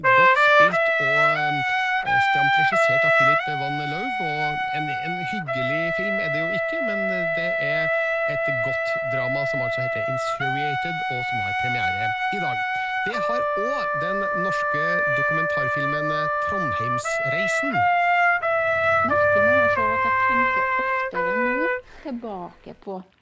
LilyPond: \new Staff \with { instrumentName = "trumpet" } { \time 4/4 \tempo 4 = 88 c''8 d''8 e''4 fis''4 g''4 | e''4 fis''2. | e''1~ | e''2.~ e''16 fis''8.~ |
fis''2.~ fis''16 d''8.~ | d''1~ | d''4 e''4 f''4 e''4 | d''4 c''2 b'4 | }